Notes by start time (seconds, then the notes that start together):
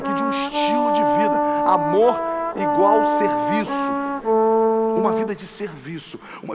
0.00 C#4
0.52 D4
2.01 E4
2.56 D4
3.67 C#4
4.22 A3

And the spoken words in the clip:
aqui de um estilo de vida. Amor igual serviço. Uma vida de serviço, uma